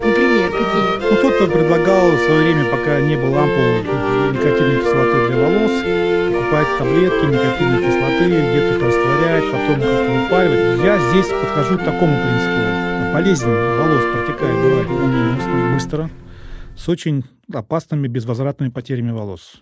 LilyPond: <<
  \new Staff \with { instrumentName = "oboe" } { \time 4/4 \tempo 4 = 121 d''4 dis''4 f''8 dis''8 d''4~ | d''2~ d''8. c''4 ais'16~ | ais'8. c''4 d''4 f''4~ f''16~ | f''8. d''4 c''4 f''4 g''16~ |
g''8. f''4 d''4 dis''8 g''8 f''16~ | f''4.~ f''16 d''4 e''4 f''16~ | f''2. d''4~ | d''4 c''4 ais'4 a'4 | }
  \new Staff \with { instrumentName = "violin" } { \time 4/4 ais'2 c''4 ais'4~ | ais'2~ ais'8. a'4 g'16~ | g'8. f'2. a'16~ | a'8. ais'4 g'8 e'8 c''8 ais'16 a'16 ais'16~ |
ais'8. a'4 ais'2 c''16~ | c''16 ais'8 a'4 ais'2 a'16~ | a'2. f'4~ | f'4 g'4 f'8 e'8 f'4 | }
  \new Staff \with { instrumentName = "viola" } { \time 4/4 f'4 g'4 f'2~ | f'2.~ f'8 dis'16 d'16~ | d'8. c'4 ais4 c'4 f'16~ | f'4~ f'16 g'8 e'8 g'8 c'8 f'8.~ |
f'16 e'8 f'2 dis'8 d'8 c'16~ | c'8. f'2 g'4 c'16~ | c'2. ais4~ | ais4. g8 c'2 | }
  \new Staff \with { instrumentName = "tuba" } { \time 4/4 ais4 g4 a4 ais4~ | ais2~ ais8. f4 g16~ | g8. a4 ais4 a4 f16~ | f8. ais4. a16 g16 a8 f8 c'16~ |
c'8. f4 ais4 g4 a16~ | a8. g8 f8 ais4 g4 f16~ | f2. ais4~ | ais4 e4 c4 f4 | }
>>